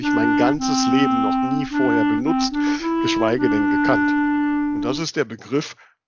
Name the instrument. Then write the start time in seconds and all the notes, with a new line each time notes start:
clarinet
0.00 D4
0.56 C4
1.69 D4
2.21 C4
2.50 D4
2.79 E4
3.35 D4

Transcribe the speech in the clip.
ich mein ganzes Leben noch nie vorher benutzt, geschweige denn gekannt. Und das ist der Begriff